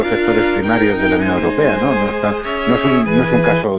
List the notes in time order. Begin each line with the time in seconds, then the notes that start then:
0.00 D4 F4 A#4 F5
0.61 D#4 G5
1.20 G#3 C5 G#5
1.82 G#4
2.43 C#4 C#5 E5
3.05 E3 B4 G#5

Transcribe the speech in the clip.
los sectores primarios de la Unión Europea, ¿no? No, está, no, es, un, no es un caso